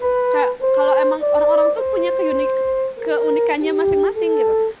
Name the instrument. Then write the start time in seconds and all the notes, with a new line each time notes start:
horn
0.00 B4
0.59 C5
1.20 D5
1.76 C5
2.97 A#4
3.59 G4
4.13 A4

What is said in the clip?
kayak kalau emang orang-orang tuh punya keunik keunikannya masing-masing gitu.